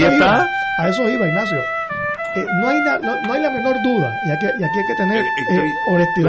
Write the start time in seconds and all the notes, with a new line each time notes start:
0.00 F5
0.30 G5
0.83 E5
1.88 D5
2.17 E5
2.45 F5
3.01 G5
4.61 A5